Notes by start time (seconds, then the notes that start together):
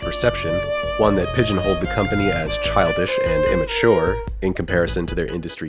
0.00 D5
1.22 D#5
1.84 F5
2.47 D5
3.07 C5
3.66 A#4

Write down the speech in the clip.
perception, one that pigeonholed the company as childish and immature in comparison to their industry